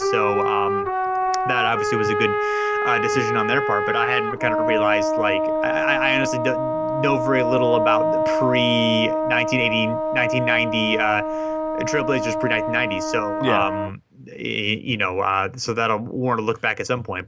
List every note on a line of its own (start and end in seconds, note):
0.00 0.85 G4
0.85 1.72 F#4
1.74 4.35 G#4
4.36 13.91 D#4